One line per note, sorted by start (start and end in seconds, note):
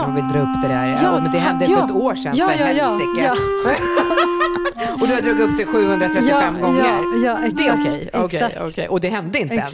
0.00 2.34 C4
2.35 2.81 D#4
2.81 3.28 F4
3.28 3.75 G4
3.77 4.71 F4
4.73 4.94 A#3
4.94 5.18 C4
5.18 5.62 D4
5.62 6.56 D#4
6.58 7.28 F4
7.30 7.51 D#4
7.51 7.98 D4